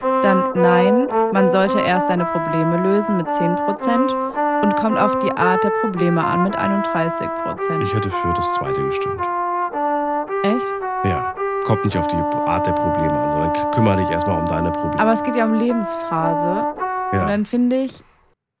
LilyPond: \new Staff \with { instrumentName = "trombone" } { \time 4/4 \tempo 4 = 111 c'4 b4 a8 b8 c'8 d'8 | e'2 d'4 c'4 | d'4 c'4 a'4 g'8 f'8 | e'2 g'4 f'4 |
g'4 f'4 d'4 g'4 | fis'4 g'4 d'2~ | d'1~ | d'4 e'4 d'4 fis'4 | }